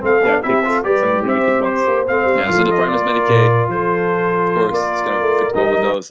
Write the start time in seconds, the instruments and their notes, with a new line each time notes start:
0.00 tuba A3, trombone C4, horn A4, trumpet F5
0.22 tuba B3, trombone D4
0.42 tuba C4, trombone E4, horn G4, trumpet E5
0.64 trombone F4, horn A4
0.83 tuba G3, trombone G4, horn B4, trumpet D5
1.23 tuba C4, horn C5, trumpet E5
1.64 trumpet C5
1.86 tuba A#3
2.06 tuba A3, trombone C4, trumpet F5
2.24 tuba G3
2.46 tuba F3, trombone F4, horn A4
2.70 trumpet D#5
2.87 tuba A#3, horn A#4, trumpet D5
3.28 tuba A#2
3.67 tuba F3, horn A4, trumpet C5
4.71 tuba A#3, horn A#4, trumpet D5
5.21 tuba A3
5.54 tuba G3, trombone D#4, trumpet D#5